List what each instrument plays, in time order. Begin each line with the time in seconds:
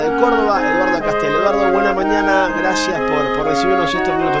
0.00 bassoon A#3, clarinet C#4, oboe A#4, flute F#5
0.51 bassoon C4, clarinet D#4, oboe G#4, flute G#5
0.99 bassoon G#3, clarinet G#4, oboe C5, flute D#5
1.46 bassoon C#4, oboe C#5, flute F5
1.72 oboe C5
1.94 bassoon D#4, clarinet D#4, oboe A#4, flute G5
2.46 bassoon G#3, oboe C5, flute G#5
2.93 bassoon C4, clarinet G#4, oboe D#5
3.41 bassoon C#4, oboe C#5, flute F5
3.91 bassoon D#4, clarinet F#4, flute F#5
4.19 oboe C5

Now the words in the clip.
de Córdoba, Eduardo Castel. Eduardo, buena mañana, gracias por, por recibirnos estos minutos.